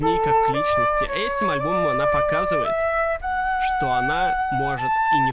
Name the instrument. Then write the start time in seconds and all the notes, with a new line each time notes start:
flute
0.01 A4
0.53 D5
1.07 C#5
1.59 D5
2.64 E5
3.21 F#5
4.76 A5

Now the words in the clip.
ней как к личности, этим альбомом она показывает, что она может и не